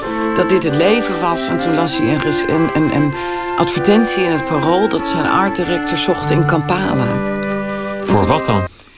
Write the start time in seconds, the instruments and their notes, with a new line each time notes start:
0.00 double bass A3, viola E4, trumpet A4, flute C5
0.64 double bass B3, viola D4, trumpet G4, flute D5
1.26 double bass C4, viola C4, flute E5
1.57 viola D4, flute F5
1.86 viola E4, trumpet C5, flute G5
2.19 double bass D4, viola F4
2.49 double bass E4, viola G4
2.81 double bass C4, viola E4
3.10 viola F4, double bass F4, flute A5
3.73 double bass B3, trumpet D5, flute G5
4.34 double bass C4, viola E4, trumpet C5
4.65 trumpet A#4
4.94 double bass C#4, trumpet A4, flute A5
5.59 viola D4, double bass D4, flute F#5
6.21 double bass D3
6.81 double bass G3, trumpet B4, flute D5
7.47 viola G4
8.07 double bass C4, trumpet C5, flute D#5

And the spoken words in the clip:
dat dit het leven was. En toen las hij een, een, een, een advertentie in het parool... dat ze een art director zochten in Kampala. Voor wat dan?